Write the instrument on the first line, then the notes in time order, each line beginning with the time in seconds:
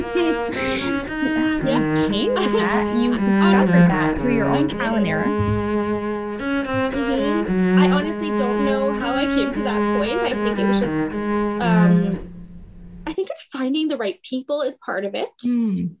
cello
0.00 A#3
0.54 C4
0.79 C#4
1.08 D#4
1.61 D#3
2.10 G#3
3.18 G3
3.67 F3
3.90 D#3
4.16 C#3
4.71 G#3
6.39 C#4
6.65 C4
6.93 A#3
7.17 G#3
7.48 F#3
8.00 G#3
9.00 C#4
9.55 G#3
10.05 A#3
10.32 G#3
10.56 G3
10.84 D#3
11.11 G#3
11.61 F3